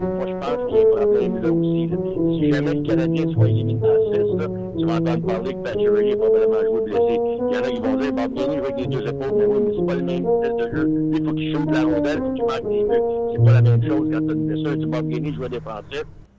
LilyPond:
\new Staff \with { instrumentName = "tuba" } { \time 4/4 \tempo 4 = 126 fis4 b8 a8 gis8 fis8 e4 | fis8 e8 d4 e4 a,4 | a8 gis8 fis4 e4 fis4 | gis4 a4. ais4 b8~ |
b8 c'4 cis'4 cis4 gis8~ | gis8 f4 ais4 dis4.~ | dis8 dis'8 d'8 c'8 ais8 gis8 ais4 | ais,4 dis2. | }